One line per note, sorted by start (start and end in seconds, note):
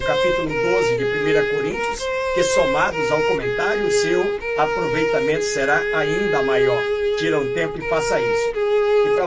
0.00 0.47 C5
0.49 0.98 A#4
0.98 1.71 G#4
1.72 1.96 A#4
1.98 2.91 C5
2.91 3.39 A#4
3.41 4.38 G#4
4.40 5.33 A#4
5.33 7.77 G#4
7.80 8.53 A#4
8.53 9.23 G#4